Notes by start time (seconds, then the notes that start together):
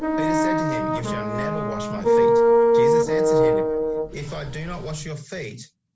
0.00 D#4
1.03 G#3
2.03 A#3
3.06 D#3